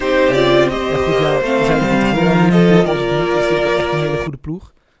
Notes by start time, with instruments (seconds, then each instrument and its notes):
0.00 cello C4, viola D#4, violin G4 C5
0.32 viola F4, violin D5
0.69 viola G4, violin C5 D#5
1.09 cello A#3
1.41 cello A3, viola C4, violin F5
1.80 cello G3
2.14 cello F3, viola F4, violin A#4
2.50 violin A4 D#5
2.85 cello A#3, violin A#4 D5